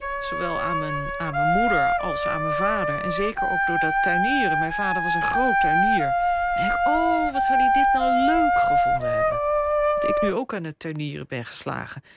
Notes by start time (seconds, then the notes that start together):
0.00 C#5
1.32 F5
1.98 D5
3.35 G5
4.67 G#5
5.33 G5
5.98 F5
7.32 G5
7.99 F5
8.99 D#5
9.30 D5